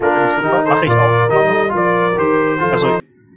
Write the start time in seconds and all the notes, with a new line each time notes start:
0.00 A#3 D4 F4 A#4
0.40 D#3 D#4 G4
0.64 A4 C5
0.86 A#2 F4 A#4 D5
1.29 G3 D#4 D#5
1.49 A4
1.69 F3 F4 A#4
1.75 D5
2.16 D#3 G4 C5
2.59 F3 F4 A4
2.81 D#4